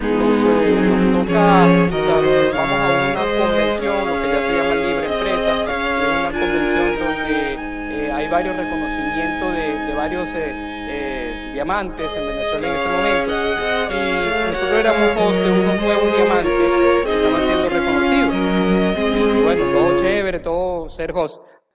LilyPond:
<<
  \new Staff \with { instrumentName = "violin" } { \time 4/4 \tempo 4 = 95 gis'2 cis''4 dis''4 | f''4 dis''4 f''2 | dis''4 f''4 gis''4 g''4 | gis''1~ |
gis''2. dis''4 | f''4 fis''4 f''4 fis''8 f''8 | dis''2 cis''4 dis''4 | f''4 dis''2 cis''4 | }
  \new Staff \with { instrumentName = "violin" } { \time 4/4 dis'2 gis'4 ais'8 c''8 | cis''4 c''4 cis''2 | dis''4 cis''4 ais'2 | c''1~ |
c''1 | cis''4 dis''4 cis''2~ | cis''4 c''4 ais'4 gis'8 fis'8 | f'4 ais'4 gis'2 | }
  \new Staff \with { instrumentName = "viola" } { \time 4/4 b4 c'4 cis'4 fis'4 | gis'1~ | gis'2 f'4 dis'4~ | dis'1~ |
dis'2. gis'4~ | gis'2. fis'8 gis'8 | ais'4 gis'4 f'4 dis'4 | cis'2 c'4 f'4 | }
  \new Staff \with { instrumentName = "cello" } { \time 4/4 gis4 fis4 f4 dis4 | cis4 gis4 cis'2 | c'4 cis'4 d'4 dis'4 | gis1~ |
gis1 | cis'4. c'8 cis'8 a8 ais8 gis8 | fis4 gis4 ais4 c'4 | cis'4 fis4 gis4 cis4 | }
>>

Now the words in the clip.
nos, eh, nos toca, o sea, vamos a una convención, lo que ya se llama libre empresa, y es una convención donde eh, hay varios reconocimientos de, varios eh, eh, diamantes en Venezuela en ese momento, y nosotros éramos host de unos nuevos diamantes que estaban siendo reconocidos. Y, bueno, todo chévere, todo ser host.